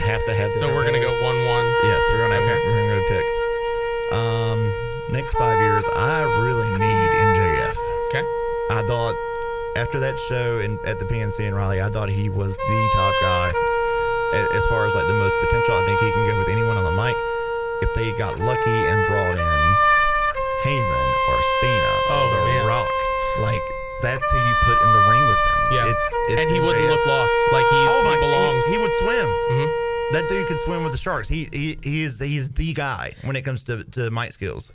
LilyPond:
\new Staff \with { instrumentName = "oboe" } { \time 4/4 \tempo 4 = 62 ais'1~ | ais'4. a'8 ais'4 a'4 | ais'1~ | ais'4 c''4 ais'2~ |
ais'2. a'4 | d''4 c''2.~ | c''4 d''2 ais'4~ | ais'1 | }